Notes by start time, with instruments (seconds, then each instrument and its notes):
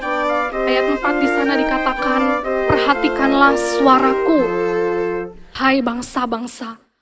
0.00 bassoon B3, horn D4, viola D5, trumpet G5
0.28 trumpet F5
0.51 bassoon C4, horn G4, viola C5, trumpet D#5
1.01 bassoon D4, horn F4, trumpet F5
1.23 viola A#4
1.44 horn D#4, bassoon D#4, trumpet G5
1.71 viola C5
1.95 bassoon B3, horn D4, viola D5
2.18 trumpet F5
2.42 bassoon C4, horn G4, viola C5, trumpet D#5
2.65 bassoon A#3
2.91 bassoon A3, horn F4, trumpet F5
3.16 trumpet D#5
3.40 bassoon A#3, viola A#4, trumpet D5
3.88 bassoon D#3, horn G4, trumpet C5
4.36 bassoon F3, horn F4, viola A4